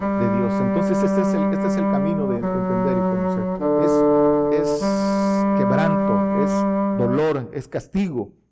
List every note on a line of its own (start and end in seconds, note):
0.00 2.39 G3
2.41 3.58 F#3
3.58 4.78 D3
4.79 7.19 G3